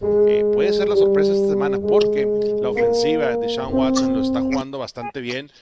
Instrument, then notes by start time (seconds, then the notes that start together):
tuba
0.01 G#3
0.91 G3
1.82 G#3
2.75 A#3
3.71 C4